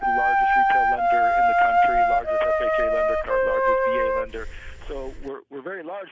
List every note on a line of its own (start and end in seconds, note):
0.00 0.96 G5
0.96 2.21 F5
2.23 3.23 D#5
3.28 4.28 C5